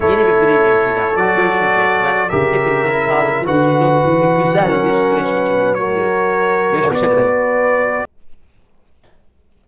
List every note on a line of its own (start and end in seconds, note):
0.00 1.15 A3
0.00 1.14 E4
0.00 2.29 A4
0.00 1.16 C#5
1.15 2.31 F#3
1.15 2.29 F#4
1.15 2.29 D5
2.29 3.45 C#3
2.29 2.87 G4
2.29 3.44 A#4
2.29 3.44 E5
2.88 3.45 E4
3.45 4.03 D3
3.45 4.60 F#4
3.45 4.60 B4
3.45 5.74 F#5
4.04 4.60 E3
4.60 6.89 F#3
4.60 5.76 C#4
4.60 5.21 A#4
5.22 5.79 B4
5.74 8.05 F#4
5.74 6.94 A#4
5.74 6.89 C#5
6.89 8.05 B3
6.89 8.05 B4
6.89 8.05 D5